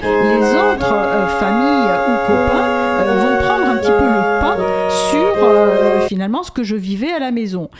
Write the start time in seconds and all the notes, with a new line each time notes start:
0.00 G#3 D#4 C5 G#5
0.40 F#5
0.76 C#4 G#4 C#5 F5
2.30 B3
3.05 A#3 F#4 F#5
3.80 G#3 G#4 F5
4.54 F#3 A#4 D#5
5.33 G#3 G#4 C5
5.72 F#4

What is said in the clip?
les autres euh, familles ou copains euh, vont prendre un petit peu le pas sur euh, finalement ce que je vivais à la maison.